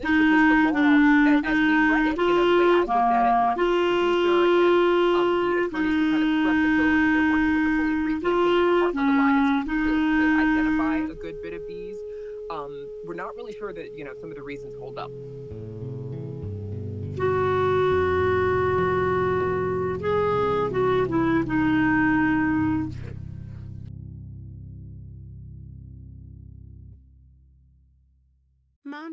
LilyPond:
\new Staff \with { instrumentName = "clarinet" } { \time 4/4 \tempo 4 = 84 dis'4 d'4 dis'4 f'4 | ais4 f'2. | dis'2.~ dis'8 f'8~ | f'8 cis'4 dis'2 gis'8~ |
gis'1~ | gis'1 | fis'1 | gis'4 fis'8 e'8 dis'2 | }